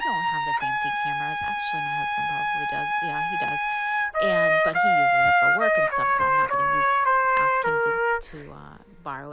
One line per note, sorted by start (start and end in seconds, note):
0.00 0.59 A#5
0.60 4.13 G#5
4.13 4.72 D#5
4.74 5.59 F5
5.59 5.89 D#5
5.90 6.18 C#5
6.18 6.48 C5
6.49 7.05 C#5
7.05 7.63 C5
7.63 8.22 A#4